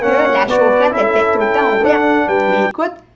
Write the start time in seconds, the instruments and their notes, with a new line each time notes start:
0.00 tuba A#3, trombone C#4, horn C#5, trumpet F#5
0.46 tuba B3, trombone F#4, horn B4, trumpet D5
0.90 tuba C#4, trombone E4, horn A4, trumpet E5
1.39 trumpet G5
1.82 trombone D4, tuba D4, trumpet F#5
2.27 tuba G3, horn B4, trumpet G5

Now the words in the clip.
que la chaufferette était tout le temps ouverte. Mais écoute,